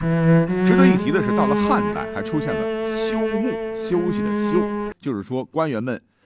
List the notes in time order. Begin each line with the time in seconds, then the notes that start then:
0.01 E3
0.47 F#3
0.97 G#3
1.94 A3
3.93 G#3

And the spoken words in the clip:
值得一提的是，到了汉代，还出现了休沐，休息的休，就是说官员们。